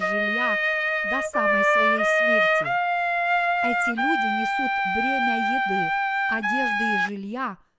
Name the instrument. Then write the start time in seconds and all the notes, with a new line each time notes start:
trumpet
0.00 D#5
1.33 D5
1.97 D#5
2.64 F5
3.97 G5
6.41 G#5